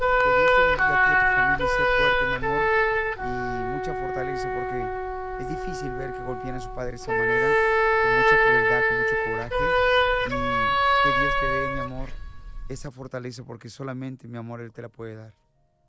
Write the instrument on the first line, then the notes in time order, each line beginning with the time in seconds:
oboe
0.00 B4
0.78 F#4
1.59 B4
2.42 A4
3.16 F#4
7.07 A4
9.51 B4
10.30 C#5